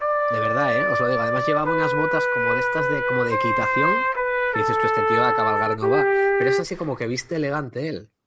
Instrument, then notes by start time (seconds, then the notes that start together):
trumpet
0.00 D5
1.64 B4
3.31 C5
4.16 B4
4.53 A4
5.82 G4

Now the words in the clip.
De verdad, ¿eh? Os lo digo. Además llevaba unas botas como de estas de, como de equitación, que dices tú, este tío a cabalgar no va. Pero es así como que viste elegante él.